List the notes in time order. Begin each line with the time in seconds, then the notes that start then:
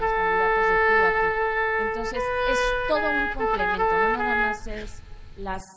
0.00 A4
2.14 B4
2.93 G#4
3.39 A4
3.57 G#4
3.77 A4
4.18 G#4